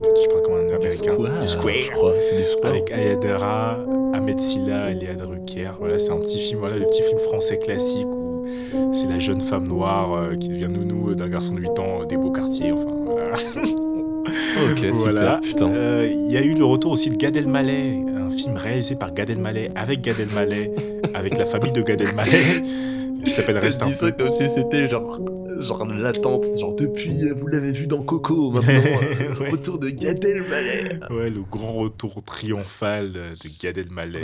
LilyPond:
\new Staff \with { instrumentName = "tuba" } { \time 4/4 \tempo 4 = 62 a4 gis4 a4 b4 | c'4 fis4 gis4 a4 | b4 c'4 f2 | ais8 c'8 d'8 ais8 dis'2 |
d'4 dis'4 c'4 cis'4 | fis4 gis4 ais4 c'4 | cis'4 ais4 fis4 gis4 | cis2. fis4 | }